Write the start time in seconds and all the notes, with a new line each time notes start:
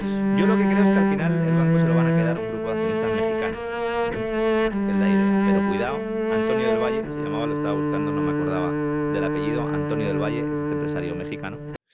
0.00 G3
1.18 E3
2.35 A3
3.53 A#3
4.14 A3
4.71 G3
5.87 A3
7.03 D3